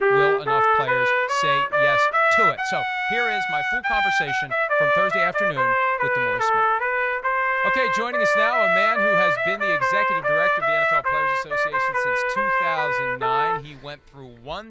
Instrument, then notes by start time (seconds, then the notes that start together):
trumpet
0.01 G4
0.45 A4
0.86 B4
1.28 C#5
1.71 D5
2.12 E5
2.57 F#5
3.83 G5
4.26 F#5
4.50 E5
4.69 D5
5.10 E5
5.33 D5
5.56 C5
5.98 B4
6.39 A4
6.79 B4
7.23 C5
8.12 D5
8.52 E5
8.95 D5
9.36 E5
9.59 D5
9.80 C5
10.23 D5
10.61 E5
11.04 C5
11.50 D5
11.72 C5
11.93 B4
12.35 C5
12.77 B4
13.21 A4